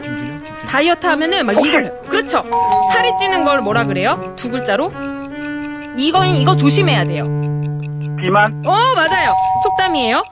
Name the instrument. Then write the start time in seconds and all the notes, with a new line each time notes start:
double bass
0.00 D4
0.41 D#4
1.02 C#4
1.22 B3
1.42 A#3
1.63 B3
2.05 C#4
2.25 B3
2.42 A#3
2.67 G#3
2.87 F#3
3.29 C#4
3.70 C#3
4.13 F#3
4.47 B3
4.92 C#4
5.30 D4
6.15 D3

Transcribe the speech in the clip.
김준현? 김준현? 다이어트 하면은 막 해요. 그렇죠. 살이 찌는 걸 뭐라 그래요? 두 글자로? 이거인 이거 조심해야 돼요. 비만, 어, 맞아요. 속담이에요.